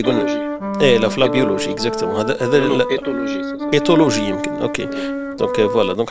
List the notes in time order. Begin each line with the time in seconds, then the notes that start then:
0.02 D4
0.59 G3
1.18 D3
1.76 A3
2.38 B3
3.00 C#4
3.58 D4
4.77 C#4
5.38 B3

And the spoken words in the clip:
قلنا إيه لا في la biologie exactement هذا هذا éthologie éthologie يمكن OK. Donc voilà donc